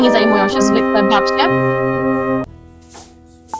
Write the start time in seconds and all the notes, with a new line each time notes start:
0.00 B3 D#4 G4 D5
0.25 D4
0.51 C4 D#5
1.48 C3
1.96 C4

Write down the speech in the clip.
nie zajmują się zwykle babcie.